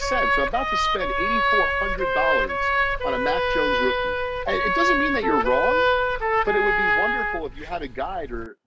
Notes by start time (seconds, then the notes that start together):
0.00 C#5
0.53 D#5
0.99 C#5
1.98 C5
2.47 C#5
3.00 B4
4.46 C#5
5.22 A4
5.44 B4
6.20 A4
6.45 G#4